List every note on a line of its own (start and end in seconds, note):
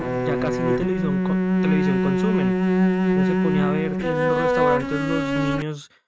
0.00 0.79 B2
0.79 3.99 F#3
4.02 4.80 B3
4.80 5.60 C#4